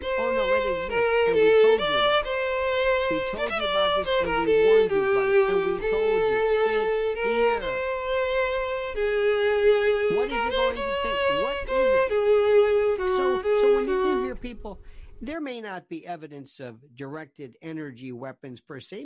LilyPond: \new Staff \with { instrumentName = "violin" } { \time 4/4 \tempo 4 = 134 c''2 ais'4 a'4 | d''4 c''2~ c''8 d''16 e''16 | d''4 c''8 ais'8 a'4 g'4~ | g'4 a'2. |
ais'4 c''2. | gis'2. ais'8 c''8 | cis''2 c''4 gis'4~ | gis'4 fis'4 gis'4 fis'4 | }